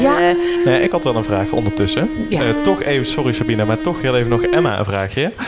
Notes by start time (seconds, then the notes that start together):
0.00 F4
0.93 D#4
2.36 D4
2.80 D#4
4.24 F4